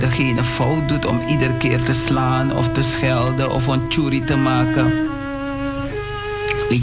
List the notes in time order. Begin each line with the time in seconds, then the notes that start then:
0.00 E4
4.22 D#4
5.06 C#4
5.90 G#4